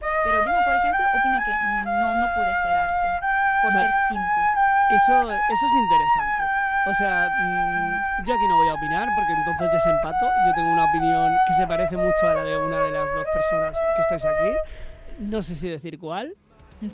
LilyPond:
\new Staff \with { instrumentName = "flute" } { \time 4/4 \tempo 4 = 131 dis''4 f''4 g''4 gis''4 | f''2. g''4~ | g''4 gis''4 g''4. gis''8 | ais''4. gis''8 g''2~ |
g''2 ais''4 gis''4~ | gis''4 e''4 fis''4 gis''4 | fis''4. e''8 dis''4 cis''4~ | cis''4 dis''4 e''4 dis''4 | }